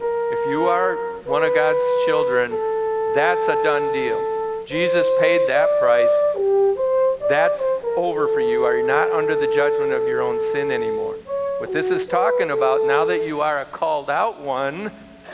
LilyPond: \new Staff \with { instrumentName = "horn" } { \time 4/4 \tempo 4 = 144 ais'2. b'4~ | b'2 a'2~ | a'2.~ a'16 c''8.~ | c''4~ c''16 d''2 g'8.~ |
g'16 c''4 d''4 c''8 ais'8 a'8.~ | a'1~ | a'2. cis''4 | fis'4 b'4 a'2 | }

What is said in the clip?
If you are one of God's children, that's a done deal. Jesus paid that price. That's over for you. Are you not under the judgment of your own sin anymore? What this is talking about, now that you are a called out one,